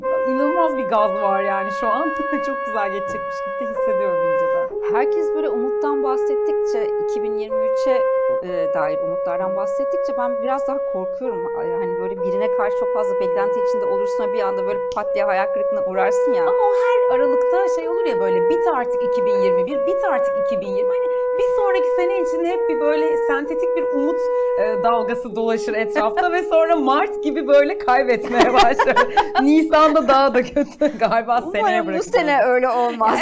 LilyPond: \new Staff \with { instrumentName = "horn" } { \time 4/4 \tempo 4 = 64 c''4 cis''2. | c''4 gis'2. | c''4 cis''2. | ais'4 b'2. |
cis''4 b'2 ais'4 | b'4 cis''4 b'2 | ais'4 b'2 gis'4~ | gis'1 | }